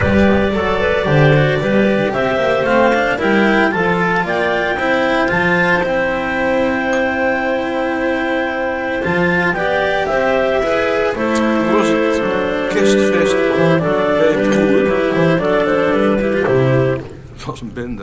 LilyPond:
<<
  \new Staff \with { instrumentName = "clarinet" } { \time 4/4 \tempo 4 = 113 d''1 | e''4 f''4 g''4 a''4 | g''2 a''4 g''4~ | g''1~ |
g''4 a''4 g''4 e''4~ | e''4 c''2. | b'4. c''8 d''4 b'4~ | b'8 c''8 d''8 c''8 b'4 c''4 | }
  \new Staff \with { instrumentName = "clarinet" } { \time 4/4 b'4 a'8 b'8 c''4 b'4 | c''2 ais'4 a'4 | d''4 c''2.~ | c''1~ |
c''2 d''4 c''4 | b'4 a'2. | g'2 a'4 g'4~ | g'4 a'4. g'4. | }
  \new Staff \with { instrumentName = "cello" } { \time 4/4 g'4 a'4 g'8 fis'8 g'4~ | g'4 c'8 d'8 e'4 f'4~ | f'4 e'4 f'4 e'4~ | e'1~ |
e'4 f'4 g'2 | gis'4 e'2 d'4~ | d'4 e'4 d'2 | e'4 d'4. e'16 f'16 e'4 | }
  \new Staff \with { instrumentName = "double bass" } { \time 4/4 g4 fis4 d4 g4 | c'8 ais8 a4 g4 f4 | ais4 c'4 f4 c'4~ | c'1~ |
c'4 f4 b4 c'4 | e'4 a2 fis4 | g4 fis8 e8 fis4 g4 | fis8 e8 fis4 g4 c4 | }
>>